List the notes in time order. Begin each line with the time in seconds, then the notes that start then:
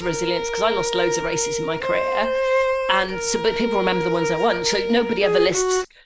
0.00 A#4
1.80 C5
3.08 A#4
5.20 G#4
5.53 F#4